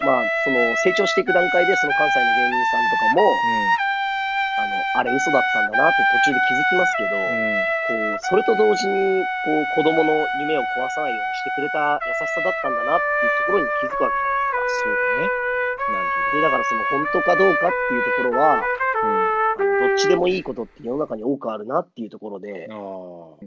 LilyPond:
\new Staff \with { instrumentName = "trumpet" } { \time 4/4 \tempo 4 = 95 e''2 fis''4 g''4 | a''4 ais''4 g''2 | fis''4 g''4 fis''4 e''4~ | e''4 fis''2.~ |
fis''2. e''4 | d''2 cis''4 b'4~ | b'4 cis''2 d''4 | b'4 a'8 b'16 c''16 a'4 g'4 | }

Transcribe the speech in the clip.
まあその成長していく段階でその関西の芸人さんとかも、うん。あの、あれ嘘だったんだなって途中で気づきますけど、うん。こう、それと同時に、こう、子供の夢を壊さないようにしてくれた優しさだったんだなっていうところにも気づくわけじゃないですか。そうだね。なるほどで、。だからその本当かどうかっていうところは、うん。あの、どっちでもいいことって世の中に多くあるなっていうところであ、あ。